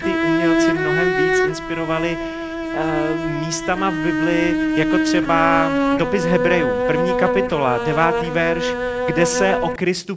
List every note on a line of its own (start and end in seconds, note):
0.01 0.75 E4
0.75 1.48 F#4
1.48 3.73 E4
3.74 5.24 D#4
5.25 6.00 C#4
6.00 7.50 B3
7.50 8.25 A#3
8.25 9.75 B3